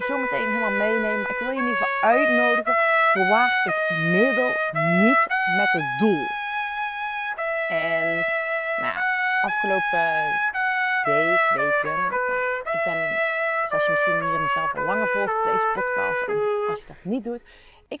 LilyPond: \new Staff \with { instrumentName = "trumpet" } { \time 4/4 \tempo 4 = 114 b'2. cis''4 | dis''4 e''4 fis''4 dis''4~ | dis''4 e''4 fis''4 gis''4~ | gis''2 e''2~ |
e''4 fis''4 gis''2 | fis''4 e''4 d''8 cis''8 b'4 | e''2 d''4 cis''4 | b'4 a'4 b'4 gis'4 | }